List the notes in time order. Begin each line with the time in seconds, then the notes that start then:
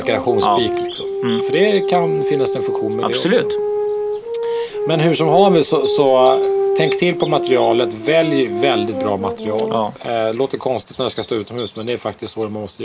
0.00 C4
0.23 G4
0.46 F4
0.97 G4
3.27 G#4
4.22 A#4
4.70 G#4
4.91 F4
5.15 G4
5.67 G#4
6.07 G4
7.02 F4
7.99 E4
8.45 F4
8.90 C4
9.17 A#3
9.36 A3